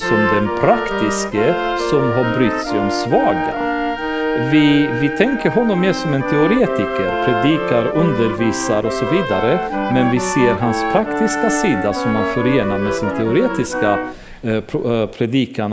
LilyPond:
<<
  \new Staff \with { instrumentName = "flute" } { \time 4/4 \tempo 4 = 136 c''4 d''4 dis''4 f''4 | d''4 dis''4 f''4 g''4 | f''4 g''2.~ | g''2. e''4 |
f''4 d''2 c''4 | e''4 fis''4 g''4 a''4 | g''4 fis''2~ fis''8 e''8 | d''4 cis''8 d''16 e''16 cis''4 b'4 | }
  \new Staff \with { instrumentName = "oboe" } { \time 4/4 a'4 ais'2 c''4~ | c''8 ais'4 a'8 ais'2~ | ais'1~ | ais'4 c''4 d''4 c''4~ |
c''2 b'4 g'4 | c''2 b'8 cis''8 d''4 | cis''4 a'2 cis''4~ | cis''8 b'4 ais'16 gis'16 ais'4 fis'4 | }
  \new Staff \with { instrumentName = "clarinet" } { \time 4/4 f'2 g'4 f'4~ | f'4 dis'4 f'4 dis'4 | d'4 dis'2.~ | dis'2 d'4 g'4 |
f'4 a'4 g'8 f'8 e'4 | g'4 a'4 d'8 e'8 fis'4 | e'4 d'2 cis'4 | d'8 fis'8 g'8 cis'8 fis'8 e'8 dis'4 | }
  \new Staff \with { instrumentName = "bassoon" } { \time 4/4 f4 ais8 a8 g4 a4 | ais4 c'4 d'4 dis'4 | ais4 dis2. | dis'4 c'4 b4 c'4 |
a4 f4 g4 c4 | c'8 b8 a4 g4 fis8 g8 | a4 d4 d'8 cis'8 b8 ais8 | b4 e4 fis4 b,4 | }
>>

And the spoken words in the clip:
som den praktiske som har brytt sig om svaga. Vi, vi tänker honom mer som en teoretiker, predikar, undervisar och så vidare. Men vi ser hans praktiska sida som han förenar med sin teoretiska Eh, eh, predikan